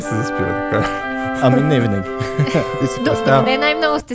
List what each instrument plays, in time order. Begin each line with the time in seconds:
0.00 double bass B3, clarinet D4, oboe G4, flute D5
0.99 double bass C4, clarinet C4, flute E5
2.03 clarinet G4, oboe C5
2.52 double bass B3
3.00 double bass A3, clarinet A4, flute F5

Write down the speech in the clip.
се заспива така. Ами не винаги. И си представям. не най-много сте